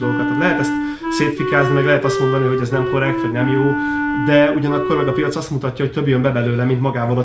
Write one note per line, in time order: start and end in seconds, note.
0.00 0.98 D4
1.00 1.33 E4
1.35 1.99 F#4
1.99 2.65 G4
2.67 3.00 F#4
3.00 3.33 E4
3.33 4.65 D4
4.65 5.32 F#4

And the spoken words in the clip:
dolgokat. Tehát lehet ezt szétfikázni, meg lehet azt mondani, hogy ez nem korrekt, vagy nem jó, de ugyanakkor meg a piac azt mutatja, hogy több jön be belőle, mint magával a